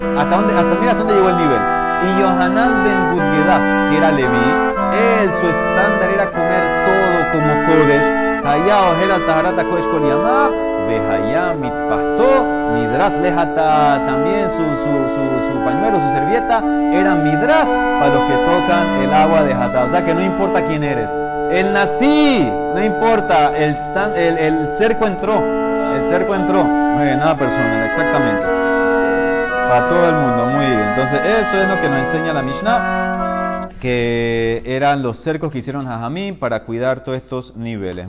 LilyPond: <<
  \new Staff \with { instrumentName = "flute" } { \time 4/4 \tempo 4 = 57 e'4 g'4. a'8 b'4 | c''4 d''4 e''2 | d''4 cis''8 d''8 e''4 fis''4~ | fis''4 e''4.~ e''16 g''4 fis''16~ |
fis''4.~ fis''16 e''2 fis''16~ | fis''1 | e''4 fis''4 e''2 | dis''2 cis''2 | }
  \new Staff \with { instrumentName = "oboe" } { \time 4/4 b4 e'4. fis'8 g'4 | fis'8 e'8 a'4 gis'4 a'4 | b'4 a'2.~ | a'1~ |
a'8. b'2 a'4~ a'16~ | a'1~ | a'2 gis'4 fis'4~ | fis'4 gis'2 fis'8 e'8 | }
  \new Staff \with { instrumentName = "clarinet" } { \time 4/4 g4 b4 c'4 d'4 | c'8 b8 a4 b4 d'8 cis'8 | b8 e'2~ e'8 d'4~ | d'4 cis'8. e'2 d'16~ |
d'2~ d'8. cis'4 d'16~ | d'1 | cis'4 d'4 e'8 d'8 cis'4 | b2. ais4 | }
  \new Staff \with { instrumentName = "bassoon" } { \time 4/4 e2 c4 g4 | a8 g8 f4 e4 a4 | gis4 a4 cis4 d4~ | d4 a4 cis'4.~ cis'16 d'16~ |
d'8. b4 g4 a4 d16~ | d1 | a4 d'4 cis'8 b8 ais4 | b4 gis4 e4 fis4 | }
>>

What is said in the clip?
Hasta, dónde, hasta mira hasta dónde llegó el nivel. Y Yohanan ben Gudgeda, que era Leví, él, su estándar era comer todo como Kodesh. Haya ojel al taharata kodesh kol yamab, vehaya mitpasto, midras lejata. También su, su, su, su, pañuelo, su servieta, era midras para los que tocan el agua de jata. O sea que no importa quién eres. El nací, no importa, el, el, el cerco entró. El cerco entró. Nada personal, exactamente. Para todo el mundo, muy bien. Entonces, eso es lo que nos enseña la Mishnah, que eran los cercos que hicieron Jajamín para cuidar todos estos niveles.